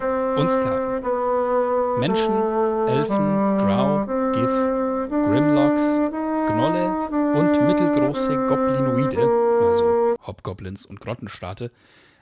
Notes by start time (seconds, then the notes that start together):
0.00 C4
1.03 B3
2.07 A3
3.07 G3
4.06 C4
5.09 D4
6.11 D#4
7.10 D4
8.12 C4
9.14 A#3